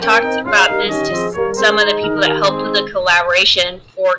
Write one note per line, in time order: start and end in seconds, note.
0.00 0.21 A#3
0.00 0.23 C#4
0.00 0.44 A#4
0.00 0.45 G5
0.21 0.44 C4
0.21 0.45 D#4
0.45 0.67 C#4
0.45 0.67 F4
0.45 0.67 G#4
0.45 0.87 F5
0.67 0.86 G3
0.67 0.88 D#4
0.67 0.89 A#4
0.86 1.08 D#3
0.86 1.10 C#4
0.86 1.12 G4
0.86 1.32 D#5
1.08 1.31 F3
1.08 1.32 C4
1.08 1.33 G#4
1.32 1.56 G3
1.32 1.56 A#3
1.32 1.78 A#4
1.32 1.55 C#5
1.56 2.01 G#3
1.56 1.67 C4
1.56 2.01 C5
1.67 1.78 C#4
1.78 2.22 D#4
1.78 2.21 G#4
2.01 2.45 D#3
2.01 2.43 A#4
2.21 2.44 A#3
2.21 2.43 G4
2.43 2.89 G#3
2.43 2.90 C4
2.43 2.88 D#4
2.43 2.88 G#4